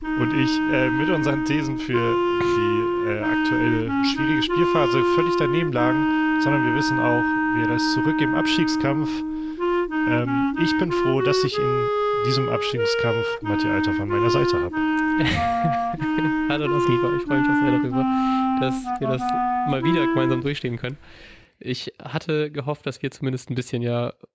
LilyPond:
\new Staff \with { instrumentName = "clarinet" } { \time 4/4 \tempo 4 = 94 dis'2. f'4~ | f'4 dis'4 cis'8 dis'8 f'4~ | f'4 dis'2.~ | dis'2. f'8 dis'8 |
cis'8 dis'8 f'8 fis'8 gis'2 | ais'4 dis'4 f'4 dis'4 | ais4 dis'4 f'4 d'4 | c'4. b16 a16 b4 e'4 | }